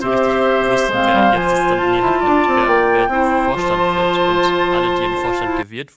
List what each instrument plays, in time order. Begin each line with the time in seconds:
0.00 bassoon C4, clarinet G4, oboe C5, flute E5
0.88 bassoon G#3, clarinet C4, flute F5
1.13 bassoon G3
1.33 bassoon F3, clarinet F4, flute G#5
1.77 bassoon F4, flute A5
2.01 bassoon E4
2.19 oboe D5
2.26 bassoon D4
2.47 bassoon C4
2.67 bassoon A#3, flute G5
3.08 bassoon C4, clarinet E4, oboe C5
3.52 bassoon F3, clarinet F4, flute A5
5.22 bassoon F4
5.41 clarinet E4